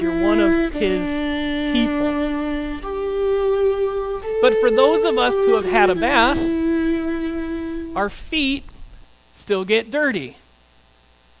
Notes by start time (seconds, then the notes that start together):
0.00 E4
0.72 D4
2.82 G4
4.23 A4
5.26 G4
5.61 F#4
5.95 E4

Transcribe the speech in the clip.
You're one of his people. But for those of us who have had a bath, our feet still get dirty.